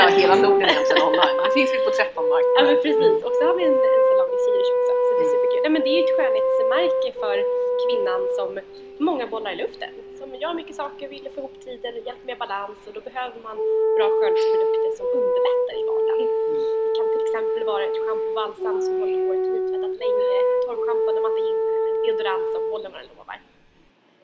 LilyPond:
\new Staff \with { instrumentName = "horn" } { \time 4/4 \tempo 4 = 84 g'4 c''2 b'4 | a'8 b'8 c''4 b'2 | c''2 b'2 | g'1~ |
g'2. a'4~ | a'4 b'4 a'2~ | a'2 fis'2 | b'4 a'2. | }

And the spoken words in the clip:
Ja, hela Norden egentligen online. Nu finns vi på 13 Ja marknader. men precis, och så har vi en, en salong i Zürich också. Så det är Mm. superkul. Nej, men det är ju ett skönhetsmärke för kvinnan som många bollar i luften. Som gör mycket saker, vill få ihop tider, hjälp med balans och då behöver man bra skönhetsprodukter som underlättar i vardagen. Mm. Det kan till exempel vara ett schampo balsam som håller håret nytvättat länge, torrschampo när man inte hinner eller en deodorant som håller vad den lovar.